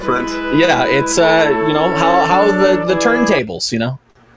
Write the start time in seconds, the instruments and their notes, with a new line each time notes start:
0.00 bassoon G#3, clarinet E4, flute B4, oboe B4
1.14 bassoon A3, oboe A4, flute C#5
1.74 bassoon C#4
2.27 bassoon F#3, clarinet D4, flute D5
2.85 bassoon E3, clarinet E4, oboe G#4